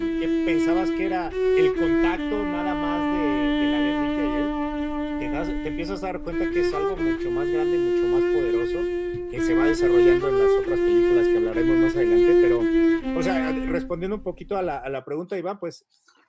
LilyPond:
\new Staff \with { instrumentName = "viola" } { \time 4/4 \tempo 4 = 138 e'2. fis'4 | e'4 d'2.~ | d'1~ | d'2~ d'8 e'8 f'8 g'8 |
e'8 f'2.~ f'8~ | f'4. e'4 f'4 g'8~ | g'8 f'2 e'4 f'8~ | f'4 e'4 c'2 | }